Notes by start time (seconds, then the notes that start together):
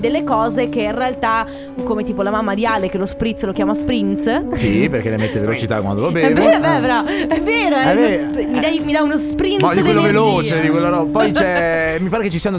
0.00 D4
0.89 C#4
1.75 B3
2.65 C#4
3.55 D4
4.42 B3
5.29 C#4
6.18 D4
9.72 D3
10.58 D4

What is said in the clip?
delle cose che in realtà, come tipo la mamma di Ale che lo spritz lo chiama Sprinz. sì, perché le mette velocità quando lo È beve. vero, è vero, però, è vero, è È uno vero. sp- mi, dai- mi dà uno sprint Ma di quello d'energia. veloce, di quella roba. Poi c'è. mi pare che ci siano